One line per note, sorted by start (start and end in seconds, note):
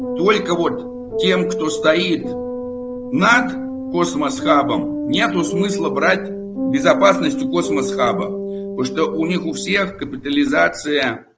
0.00 1.09 B3
1.10 2.19 A3
2.22 3.29 B3
3.29 4.38 C4
4.38 5.47 D4
5.47 6.55 G3
6.55 7.62 C4
7.62 9.80 G3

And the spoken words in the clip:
только вот тем, кто стоит над космос-хабом, нету смысла брать безопасность у космос-хаба, потому что у них у всех капитализация